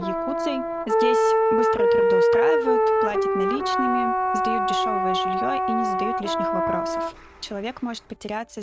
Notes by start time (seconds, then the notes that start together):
0.00 E4
0.88 A4
1.77 A#4
2.64 A4
3.13 G4
3.58 F#4
6.23 E4